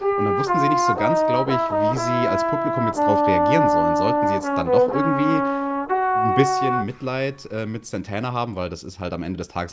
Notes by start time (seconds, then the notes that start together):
0.00 G4
0.47 F4
0.97 D#4
1.48 E4
1.71 D#4
1.96 E4
2.95 D4
4.42 C#4
4.65 B3
4.91 C#4
5.88 F#4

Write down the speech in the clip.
Und dann wussten sie nicht so ganz, glaube ich, wie sie als Publikum jetzt darauf reagieren sollen. Sollten sie jetzt dann doch irgendwie ein bisschen Mitleid äh, mit Santana haben, weil das ist halt am Ende des Tages